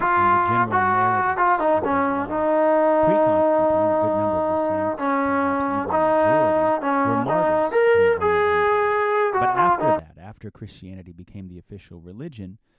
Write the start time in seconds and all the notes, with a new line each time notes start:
0.00 F4
0.71 F#4
1.37 F4
1.59 D#4
1.84 C#4
2.29 D#4
4.98 C#4
5.91 D#4
6.81 C#4
7.28 D#4
7.71 A#4
8.20 G#4
9.33 F#4
9.56 F4
9.79 D#4